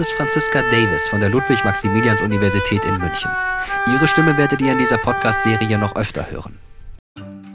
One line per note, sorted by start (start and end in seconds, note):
0.00 1.36 A4
1.36 1.82 G4
1.82 2.28 A4
2.30 2.75 B4
2.75 2.98 A4
2.99 3.21 G4
3.21 3.67 F#4
3.67 4.60 G4
4.60 5.05 A4
5.05 5.98 G4